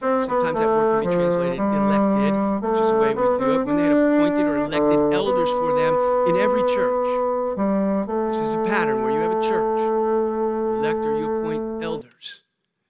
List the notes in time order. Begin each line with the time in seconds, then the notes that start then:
0.01 C4
0.28 B3
0.53 A3
1.03 F3
1.57 G3
2.61 A3
3.15 B3
3.39 C4
3.65 D4
4.70 D3
5.23 B3
7.56 G3
8.06 A3